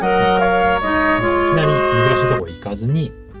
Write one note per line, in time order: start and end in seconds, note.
0.00 0.80 F#3
0.00 0.82 A#4
0.00 0.40 D#5
0.00 0.39 F#5
0.39 1.60 C#5
0.39 0.79 F5
0.81 2.40 G#3
0.81 1.20 D#4
0.81 1.21 D#5
1.20 1.59 F4
1.20 1.60 C#5
1.59 2.39 F#4
1.59 2.40 C5
1.59 2.40 D#5